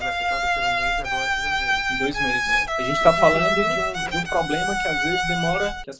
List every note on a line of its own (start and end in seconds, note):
0.00 1.04 F5
1.04 2.10 G5
2.14 2.67 G#5
2.67 3.94 E5
3.94 4.07 F#5
4.11 4.24 G5
4.24 5.84 F#5